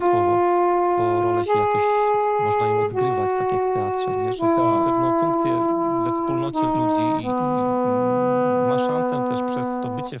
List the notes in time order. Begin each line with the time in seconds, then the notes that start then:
0.00 F4
1.45 G#4
2.90 F#4
4.35 E4
6.51 D#4
7.21 B3